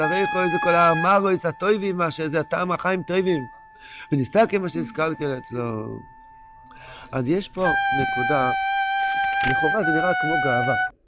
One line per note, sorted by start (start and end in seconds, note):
0.00 1.07 G#5
1.07 7.62 A5
7.63 9.81 G5
9.81 10.90 F#5